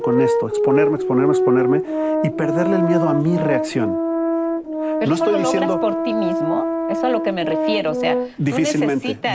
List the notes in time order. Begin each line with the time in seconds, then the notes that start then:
0.00 A#4
0.48 G#4
0.95 F#4
1.85 D#4
2.30 E4
3.23 D#4
3.71 E4
4.64 D#4
5.09 E4
7.39 D#4
7.85 B3